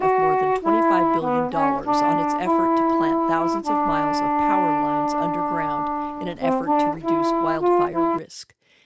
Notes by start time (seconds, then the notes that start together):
0.00 F#4
0.61 E4
1.20 B3
1.50 C#4
1.83 D4
2.42 E4
3.61 D4
6.38 C4
6.64 D4
7.00 E4
7.58 F4
7.90 E4